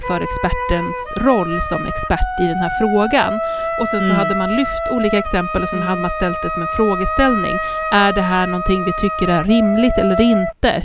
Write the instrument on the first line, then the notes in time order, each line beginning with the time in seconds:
flute
0.01 B4
1.05 D#5
2.12 F#5
3.15 E5
5.23 D#5
9.46 E5